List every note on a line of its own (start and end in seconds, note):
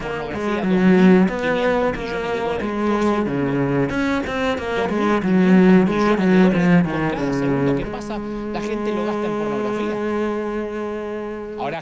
0.00 0.30 A#3
0.33 0.63 G#3
0.63 1.28 F#3
1.28 1.94 B3
1.94 2.59 A#3
2.61 3.26 G#3
3.26 3.89 C#3
3.89 4.22 C#4
4.26 4.57 C4
4.57 4.89 A#3
4.89 5.22 G#3
5.23 5.87 F#3
5.87 6.18 G#3
6.18 6.50 F#3
6.53 6.84 F3
6.84 7.16 D#3
7.16 7.81 C#3
7.84 11.74 G#3